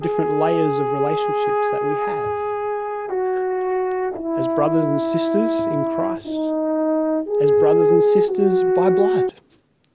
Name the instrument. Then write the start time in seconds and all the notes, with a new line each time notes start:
horn
0.00 G#4
3.09 F#4
4.14 E4
6.24 D#4
7.26 G#4
8.27 F#4